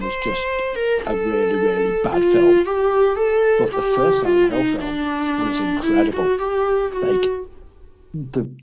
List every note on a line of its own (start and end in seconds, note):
0.00 0.75 C5
0.75 1.01 A#4
1.05 2.11 A4
2.12 2.65 F4
2.65 3.15 G4
3.15 3.69 A4
3.72 4.24 G4
4.24 4.51 F4
4.51 4.77 D#4
4.80 5.82 D4
5.82 6.09 E4
6.13 6.38 F#4
6.38 6.91 G4
6.91 7.45 F#4